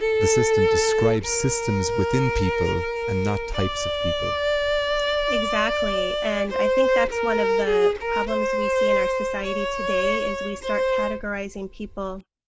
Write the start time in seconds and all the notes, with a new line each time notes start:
0.00 A4
1.22 A#4
3.53 D5
6.50 C5
7.10 A#4
7.66 G#4
8.01 A#4
8.27 C5
9.43 C#5
10.62 C5